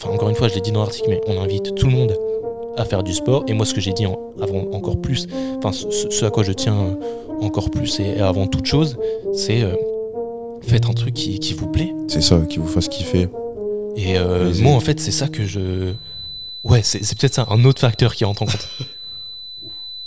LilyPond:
\new Staff \with { instrumentName = "tuba" } { \time 4/4 \tempo 4 = 124 ais2 a4 g4 | a4 ais4 dis'8 d'8 c'4 | ais4 g4 f4 c'4 | gis4 ais8 c'8 d'8 ais8 dis'4 |
d'16 dis'16 d'8 c'4 ais8 a8 g4 | a4 ais4 ais,4 dis4 | dis'4 d'4 dis'8 cis'8 b8 ais8 | gis4 ais4 dis2 | }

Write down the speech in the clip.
Enfin, encore une fois, je l'ai dit dans l'article, mais on invite tout le monde à faire du sport. Et moi, ce que j'ai dit en- avant encore plus, enfin, ce, ce à quoi je tiens encore plus et, et avant toute chose, c'est faites un truc qui, qui vous plaît. C'est ça, qui vous fasse kiffer. Et euh, moi, en fait, c'est ça que je. Ouais, c'est c'est peut-être ça, un autre facteur qui entre en compte.